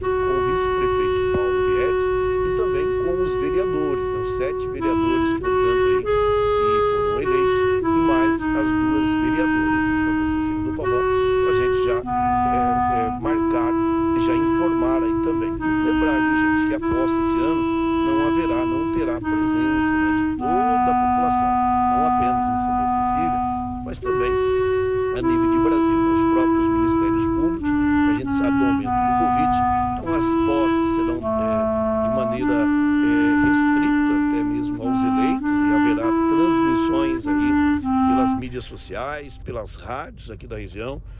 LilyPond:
\new Staff \with { instrumentName = "clarinet" } { \time 4/4 \tempo 4 = 50 fis'1 | e'8 fis'8 gis'4 fis'8 e'8 dis'4~ | dis'4 fis'4 b4 e'4~ | e'4 dis'4 e'2 |
dis'4 b2. | fis'4 e'2 d'8 cis'8 | b4 e'4 a4 d'4~ | d'4 c'8 d'8 e'4 d'8 c'8 | }